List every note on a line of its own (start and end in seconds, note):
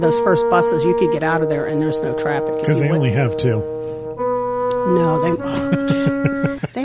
0.00 1.18 A#3
1.18 4.16 D#3
4.16 5.36 B3
5.37 6.57 C#4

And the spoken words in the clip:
those first buses, you could get out of there and there's no traffic. Because you they went- only have two. no, they. Oh, they